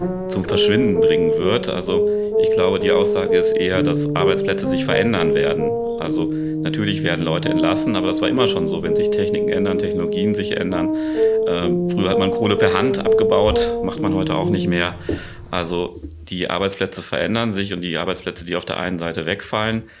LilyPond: \new Staff \with { instrumentName = "tuba" } { \time 4/4 \tempo 4 = 129 fis4 gis4 a4 fis4 | gis4 a4 gis4 a4 | d4 g4 c'8 ais8 gis4 | ais4 dis2. |
dis'2 g4 gis4~ | gis2. dis'4 | a4 f4 ais4 a8 g8 | a4 ais4 dis4 f4 | }